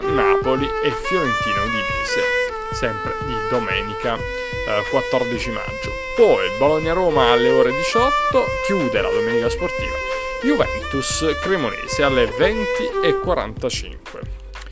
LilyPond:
\new Staff \with { instrumentName = "viola" } { \time 4/4 \tempo 4 = 144 g'4 a'4. cis''8 d''4 | cis''4 b'4 a'2~ | a'2 b'2~ | b'4 c''2.~ |
c''4 ais'4. c''8 d''4 | c''4. ais'4. c''4~ | c''4 ais'8 c''8 d''2~ | d''8 c''4 b'16 a'16 b'4 g'4 | }